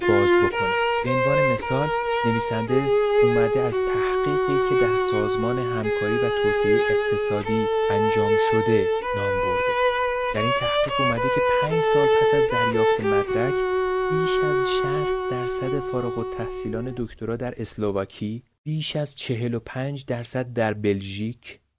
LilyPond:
\new Staff \with { instrumentName = "violin" } { \time 4/4 \tempo 4 = 113 f'4 ais'4 c''4 ais'4~ | ais'4 gis'2 fis'4~ | fis'2. gis'4~ | gis'2 a'2~ |
a'4 b'2~ b'8 cis''8 | d''8 cis''8 b'4 a'4. b'8 | a'8 g'8 fis'2.~ | fis'1 | }